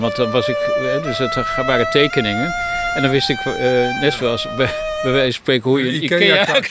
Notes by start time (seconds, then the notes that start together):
0.00 D5
1.04 E5
2.10 F5
3.13 G5
4.22 D#5